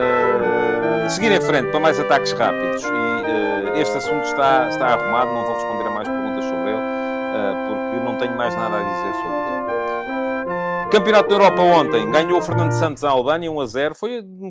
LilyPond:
<<
  \new Staff \with { instrumentName = "trumpet" } { \time 4/4 \tempo 4 = 149 e''4 fis''4 g''4 fis''8 e''8 | d''2 dis''4 f''4 | g''4 f''2 g''4 | f''4 ais''2 g''4~ |
g''1~ | g''4 a''2. | g''2 a''4 d''4 | dis''4 d''8 c''4. ais'4 | }
  \new Staff \with { instrumentName = "horn" } { \time 4/4 c''8 b'8 a'4 e''4 a'4 | b'2 c''4 ais'4~ | ais'4 c''4 ais'4. c''8 | d''2. c''4~ |
c''1~ | c''2. d''4~ | d''4 c''2 ais'4~ | ais'8 a'8 ais'4. a'8 f'4 | }
  \new Staff \with { instrumentName = "trombone" } { \time 4/4 a'4 d'4. cis'8 d'4 | g'2. f'4 | dis'8 d'8 dis'4 d'4 dis'4 | f'2. e'4~ |
e'1~ | e'4 f'2.~ | f'4 e'4 f'2 | dis'8 f'8 g'4 f'8. dis'16 d'4 | }
  \new Staff \with { instrumentName = "tuba" } { \time 4/4 a8 g8 fis4 e4 d4 | g2 c'4 d'4 | dis'4 gis4 ais4 dis4 | ais2. c'4~ |
c'1~ | c'4 f4 f'8 e'8 d'8 c'8 | ais4 c'4 f4 ais8 a8 | g8 f8 dis4 f4 ais,4 | }
>>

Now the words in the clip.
Seguir em frente para mais ataques rápidos. E uh, este assunto está, está arrumado, não vou responder a mais perguntas sobre ele, uh, porque não tenho mais nada a dizer sobre o tema. Campeonato da Europa ontem, ganhou o Fernando Santos à Albânia 1 a 0, foi um